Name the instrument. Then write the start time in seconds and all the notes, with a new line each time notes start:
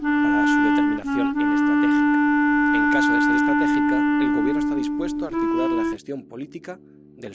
clarinet
0.00 D4
1.03 C#4
1.32 D4
5.29 E4